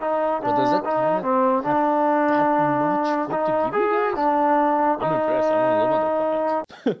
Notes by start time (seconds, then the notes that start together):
0.00 D#4
0.42 D4
0.84 D#4
1.22 C4
1.62 D4
3.31 D#4
3.72 G#4
4.15 D4
5.01 D#4